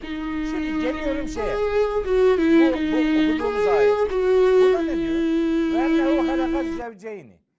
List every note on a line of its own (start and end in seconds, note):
0.02 1.36 D#4
1.36 2.04 G#4
2.05 2.38 F#4
2.38 2.72 E4
2.74 3.39 D#4
3.39 4.07 G#4
4.10 4.77 F#4
4.77 6.81 E4